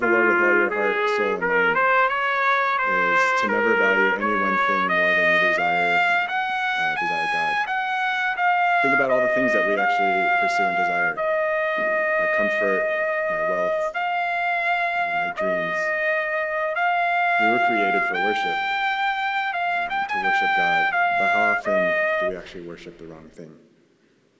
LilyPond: \new Staff \with { instrumentName = "trumpet" } { \time 4/4 \tempo 4 = 86 f'4 gis'4 ais'8 c''8 cis''4 | c''4 ais'4 cis''4 dis''4 | f''4 fis''4 gis''4 fis''4 | f''4 dis''4 f''2 |
dis''1 | f''2 dis''2 | f''2 g''2 | f''8 g''16 gis''16 g''4 f''4 dis''4 | }